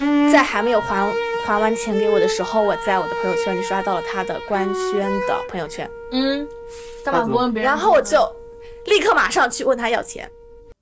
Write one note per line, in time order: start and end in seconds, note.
0.00 0.45 D4
0.50 1.90 A#4
1.90 2.37 A4
2.37 4.51 A#4
4.54 5.01 F#4
5.03 5.49 B4
5.49 10.72 A#4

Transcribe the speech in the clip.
在还没有还还完钱给我的时候，我在我的朋友圈里刷到了他的官宣的朋友圈，嗯，干嘛不问别人？然后我就立刻马上去问他要钱，